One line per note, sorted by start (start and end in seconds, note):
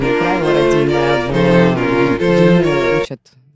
0.00 0.43 A#3
0.00 0.43 D4
0.00 0.88 F4
0.00 0.42 A#4
0.42 0.87 A3
0.42 1.30 F4
0.42 0.86 C5
0.87 1.30 A#3
0.87 1.32 A#4
0.87 1.32 D5
1.30 1.75 F3
1.30 1.73 D#4
1.30 1.76 A4
1.30 1.75 C5
1.74 2.19 A#2
1.74 2.17 C#4
1.74 2.18 F4
1.74 2.19 A#4
2.17 2.63 F3
2.17 3.04 F4
2.17 2.62 A4
2.17 2.62 C5
2.62 3.05 A#3
2.62 3.05 A#4
2.62 3.05 C#5